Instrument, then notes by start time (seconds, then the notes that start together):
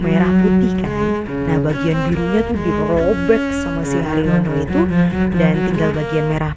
cello
0.00 F#3
0.84 G#3
1.26 C#3
1.73 C#4
1.91 C4
2.13 A#3
2.54 G#3
2.99 C#4
3.83 C#3
4.03 D#3
4.24 F3
4.46 C#3
4.68 F#3
4.89 F3
5.11 F#3
5.33 F3
5.53 F#3
5.74 G#3
5.94 A#3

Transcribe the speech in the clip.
merah putih kan? Nah bagian birunya tuh dirobek sama si Haryono itu dan tinggal bagian merah